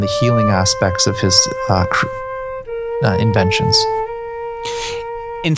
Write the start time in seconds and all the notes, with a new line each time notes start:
0.00 D5
0.52 C5
2.66 A#4
3.35 A4
4.05 A#4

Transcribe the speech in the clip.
the healing aspects of his uh, uh, inventions. And